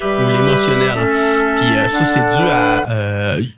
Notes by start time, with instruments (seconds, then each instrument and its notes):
0.00 bassoon G3, clarinet G4, oboe B4, flute E5
0.94 bassoon A3, clarinet C#4, oboe A4
1.90 bassoon D3, clarinet D4, flute F#5
2.38 oboe B4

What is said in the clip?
ou l'émotionnel. Puis euh, ça c'est dû à euh,